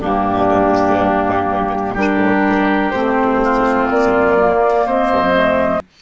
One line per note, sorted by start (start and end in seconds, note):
0.00 1.95 G2
0.00 1.96 A#3
0.00 1.93 D4
0.00 1.97 G4
1.93 2.91 G3
1.93 2.93 D4
1.93 3.38 G4
1.93 2.90 A#4
2.90 3.89 A3
2.90 4.37 C4
2.90 3.87 C5
3.43 4.86 F4
3.89 4.86 A#3
3.89 4.87 D5
4.37 5.33 A#3
4.86 5.80 C4
4.86 5.80 C5
4.86 5.80 D#5
5.33 5.80 A3